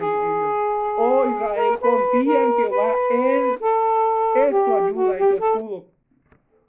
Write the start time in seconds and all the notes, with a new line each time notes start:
0.00 G#4
1.55 A#4
1.81 B4
2.24 A#4
2.69 B4
3.60 A4
4.48 G4
4.92 F#4
5.15 G4
5.39 A4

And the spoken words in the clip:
en ellos. Oh Israel, confía en Jehová. Él es tu ayuda y tu escudo.